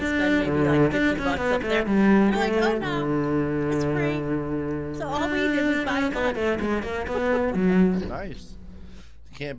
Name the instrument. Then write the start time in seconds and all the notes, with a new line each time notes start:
cello
0.00 D4
0.45 D3
0.91 D4
1.18 C#4
1.37 B3
1.62 A3
1.86 G3
2.34 A3
2.80 D3
5.16 D4
5.87 C#4
6.14 B3
6.35 A3
6.59 G#3
6.82 A#3
7.07 B3
7.54 F#3